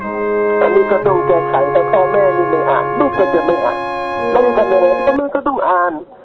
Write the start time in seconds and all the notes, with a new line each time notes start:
0.00 G#3 D#4 G#4 C5
1.03 C#3 F4 C#5
3.12 C#4 C#5 G#5
4.18 A#3
4.69 C5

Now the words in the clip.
อันนี้ก็ต้องแก้ไขแต่พ่อแม่นี่ไม่อ่าน ลูกก็จะไม่อ่านแล้วจะทำยังไงพ่อแม่ก็ต้องอ่าน